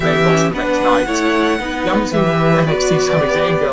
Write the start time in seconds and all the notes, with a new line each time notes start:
0.00 E3 B3 G4 E5
0.24 C#4
0.53 B3 D4 B4 F#5
1.06 A3 E4 C#5
1.59 B3 D#4 B4
2.11 E3 G4 E5
2.63 B3 F#4 D5
3.17 G4